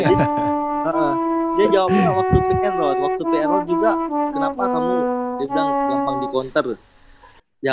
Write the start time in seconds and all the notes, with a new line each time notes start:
0.00 D4
0.88 E4
1.82 F#4
3.19 E4
3.41 D4
3.64 E4
4.08 D4
4.30 C#4
4.54 B3
5.45 C#4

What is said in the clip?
ya. dia, Heeh. dia jawabnya waktu pick and roll. Waktu pick and roll juga kenapa kamu dia bilang gampang di counter. Ya